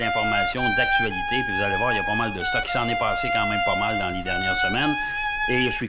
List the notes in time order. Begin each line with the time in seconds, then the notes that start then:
0.00 F5
0.56 G5
1.10 G#5
2.38 F#5
2.67 F5
4.24 F#5
4.76 G#5